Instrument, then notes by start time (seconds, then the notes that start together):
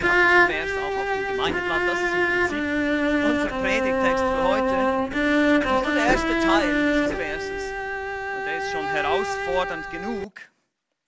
cello
0.02 F4
0.48 G4
1.52 F4
2.49 D4
3.49 C4
5.12 D4
5.63 C4
5.84 D4
6.14 E4
6.60 D4
7.12 G4